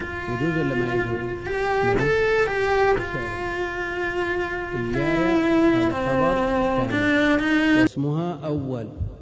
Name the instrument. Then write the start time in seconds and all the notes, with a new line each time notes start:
cello
0.00 F4
1.46 G4
1.99 A4
2.46 G4
2.98 F4
4.94 E4
5.91 C4
6.90 D4
7.39 D#4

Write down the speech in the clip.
يجوز ولا ما يجوز؟ نعم. وش تعرف؟ إياي هذا خبر كان واسمها أول.